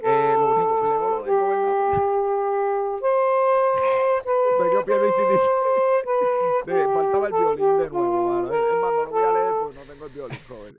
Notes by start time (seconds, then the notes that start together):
0.00 A4
1.23 G4
3.01 C5
4.24 B4
4.88 C5
6.03 B4
6.66 G4
7.30 A4
7.56 G4
7.89 F4
8.48 A#4
9.09 A4